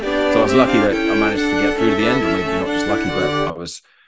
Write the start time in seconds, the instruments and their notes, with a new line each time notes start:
0.00 cello B3, viola D4, violin G4 D5
0.47 cello C4, viola C4, violin E5
0.66 viola D4, violin F5
0.89 cello C#4, viola E4, violin A4 G5
1.32 cello D4, viola D4, violin F#5
1.76 cello A3, viola C#4, violin E5
1.99 cello B3, viola D4
2.18 cello C#4, viola E4
2.41 cello A3, viola C#4
2.63 cello D4, viola D4, violin F#5
2.86 viola E4
3.07 cello D3, viola F#4, violin D5
3.29 viola G4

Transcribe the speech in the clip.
so I was lucky that I managed to get through to the end, or maybe not just lucky, but I was